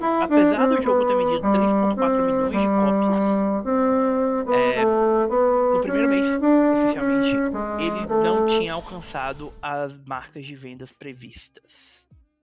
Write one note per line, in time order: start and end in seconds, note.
0.00 0.28 E4
0.29 0.56 D4
0.56 0.83 C4
0.83 1.38 B3
1.42 1.96 G3
1.96 2.51 C4
2.53 3.64 G3
3.64 4.45 C4
4.45 4.73 B3
4.75 5.28 A3
5.28 5.84 B3
5.86 6.40 C#4
6.40 6.95 D4
6.95 7.51 C#4
7.52 8.08 G#3
8.08 8.64 A3